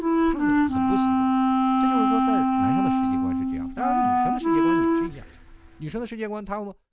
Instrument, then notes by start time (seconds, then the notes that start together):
clarinet
0.00 E4
0.36 D4
0.68 C4
3.75 B3
4.40 E4